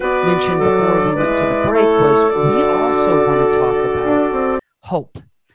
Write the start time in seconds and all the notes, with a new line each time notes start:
0.00 B3 F#4 B4 D5
0.57 F#3 A4
1.14 G#3 E4 B4
1.72 A3 A4 C#5
2.30 D3 F#4 D5
4.03 D4
4.32 C4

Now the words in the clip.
mentioned before we went to the break was we also want to talk about hope.